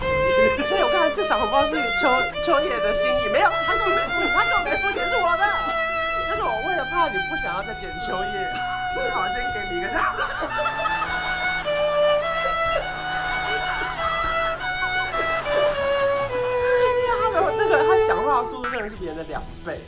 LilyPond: \new Staff \with { instrumentName = "violin" } { \time 4/4 \tempo 4 = 103 c''4 d''4 dis''4 f''4 | d''2 e''4 f''4 | g''8 f''8 e''2 g''4~ | g''4 fis''2.~ |
fis''2 a''4 fis''4 | d''4 e''4 fis''2 | e''4 fis''4 e''8 d''8 cis''4 | b'2 a'2 | }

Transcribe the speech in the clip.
给秋叶，所以我看这小红包是秋秋叶的心意，没有，他根本没付，他根本没付钱，是我的。就是我为了怕你不想要再捡秋叶，只好先给你一个小。因为他的那个他讲话的速度真的是别人的两倍。